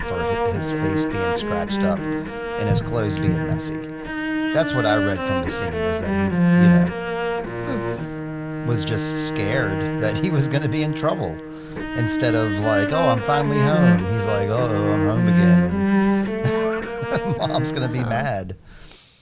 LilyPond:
\new Staff \with { instrumentName = "cello" } { \time 4/4 \tempo 4 = 107 ais4 dis4 ais8 gis8 g8 dis8 | ais4 dis2~ dis16 dis'8.~ | dis'16 d'4 c'8 ais8 a8 g8 f8.~ | f16 ais4 ais,4 dis4.~ dis16~ |
dis1~ | dis4 dis'4. d'8 c'8 ais8 | gis8 f8 ais4 dis4 f4 | g4 a4 ais4 dis4 | }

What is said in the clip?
for his face being scratched up and his clothes being messy. That's what I read from the scene is that he, you know, hmm. was just scared that he was going to be in trouble instead of like, oh, I'm finally home. He's like, oh, I'm home again and mom's going to be mad.